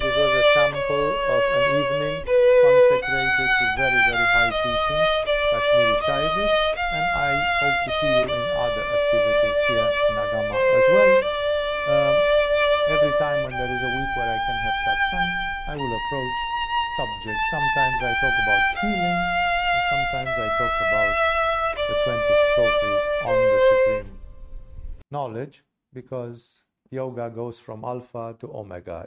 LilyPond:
\new Staff \with { instrumentName = "violin" } { \time 4/4 \tempo 4 = 80 d''4 cis''2 b'4 | fis''4 g''8 f''8 dis''4 d''4 | dis''4 f''4. dis''8 d''4~ | d''2 c''4 d''4~ |
d''2 g''2~ | g''4 ais''2 a''4 | g''4 f''2 e''4~ | e''4 d''2 c''4 | }